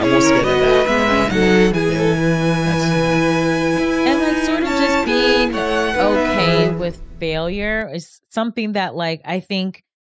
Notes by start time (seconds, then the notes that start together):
0.00 C#4 E4 G#4 C#5
0.22 A#4
0.42 B3 F#4 B4 D#5
0.63 A3
0.86 G#3 B3 E5
1.08 C#4
1.28 F#3 D#4 A4 F#5
1.71 E3 E4 G#4 G#5
1.97 A4
2.17 B4
3.78 E4
4.20 D#4
4.61 C#4 C#5 A5
5.05 B3 G#4 G#5
5.51 A3 C#5 F#5
5.93 B3 D#4 B4
6.14 E5
6.36 E3 G#4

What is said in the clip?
i'm more scared Mhm. of that than i am of failing you know. That's Yeah. And like sort of just being okay with failure is something that like I think